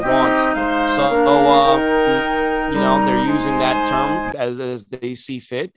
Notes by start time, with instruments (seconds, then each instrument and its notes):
0.00 bassoon C4, clarinet D#4, oboe G4, flute D#5
0.54 bassoon G#3, oboe C5, flute F5
1.08 bassoon A#3, clarinet D4, oboe A#4
1.63 bassoon D#3, clarinet D#4, flute G5
2.73 bassoon G3, flute A#5
3.25 bassoon G#3, oboe C5, flute G#5